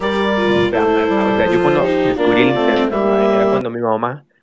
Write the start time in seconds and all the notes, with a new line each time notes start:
0.00 G3 G4 A#4 D5
0.37 F4
0.71 A3 E4 A4 C5
1.09 G3
1.41 F3 F4
1.78 D#4 G4
2.14 A#3 D4 F4 D5
2.54 A3 C4
2.89 G3 A#3 G4 E5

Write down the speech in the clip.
Vea, mae, o sea, yo cuando descubrí el internet, mae, era cuando mi mamá